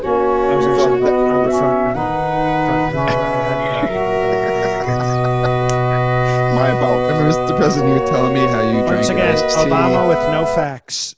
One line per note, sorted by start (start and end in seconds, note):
0.00 0.99 A#3
0.00 0.97 C#4
0.00 1.95 F#4
0.00 0.98 C#5
0.98 1.46 B3
0.98 1.93 B3
0.98 1.47 D#5
1.47 1.93 C#4
1.47 1.94 E5
1.93 2.90 D#3
1.93 2.90 D#4
1.93 3.88 B4
1.93 2.91 F#5
2.92 3.87 C#3
2.92 3.89 C#4
2.92 4.85 E5
3.87 4.84 F#3
3.87 9.68 F#4
3.87 4.84 A#4
4.84 6.78 B2
4.84 7.75 B4
4.84 7.75 D#5
6.78 7.75 B3
7.75 8.71 A#3
7.75 8.72 C#5
8.71 9.20 B3
8.71 10.64 B4
8.71 9.69 D#5
9.22 9.68 A#3
9.68 10.64 G#3
9.68 10.64 B3
9.68 10.64 E5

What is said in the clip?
I was You actually on the, that- on the yeah. front nine. Front nine. I, I hadn't gotten to the back nine yet. My apologies. Remember, Mr. President, you were telling me how you Once drank an again, iced tea. Obama with no facts.